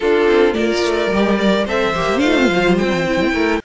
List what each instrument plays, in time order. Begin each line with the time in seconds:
0.00 viola D4, cello D4, violin F4 A4
0.26 cello C4
0.53 cello A#3, viola F4, violin A#4 D5
0.83 cello A3
1.11 cello G3, viola G4
1.38 viola A#4, violin D5
1.64 cello C4, viola A4, violin C5 E5
1.95 cello A#3, viola G4
2.19 cello A3, viola F4, violin F5
2.51 cello F3
2.78 cello C4, violin G5
3.06 viola E4
3.32 cello A3, violin A#4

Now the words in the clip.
is gewoon veel belangrijker